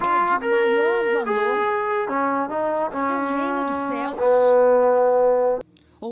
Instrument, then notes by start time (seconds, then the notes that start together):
trombone
0.00 F4
0.41 A#4
1.25 G#4
2.08 C#4
2.49 D#4
2.91 C#4
4.18 B3